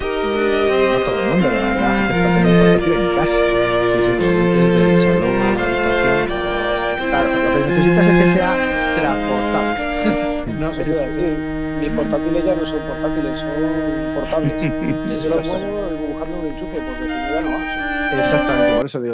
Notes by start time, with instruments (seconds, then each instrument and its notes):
0.00 cello D#4, viola G4, violin A#4 D#5
0.34 cello D4
0.68 cello C4, violin C5
1.02 cello A#3
1.37 cello A3, viola C4, violin F5
1.75 cello G3
2.10 cello F3, viola F4, violin A#4
2.43 violin A4 D#5
2.78 cello A#3, violin A#4 D5
3.50 cello A#2
4.18 cello F3, violin A4 C5
5.21 cello G3, violin A#4
5.57 cello A3, violin C5 F5
6.27 cello A#3, violin D5 G5
6.98 cello C4, viola E4, violin C5
7.67 cello F3, viola F4, violin G#5
8.36 cello C4, viola D#4, violin G5
8.71 cello A#3
9.06 cello G#3, violin F5
9.76 cello A#3, viola D4, violin A#4
10.45 cello D#3, viola D#4, violin G5
16.75 cello D#4
17.08 violin F5
17.44 violin G5
17.78 cello D4
18.11 cello C4, viola D4, violin D5
18.49 cello B3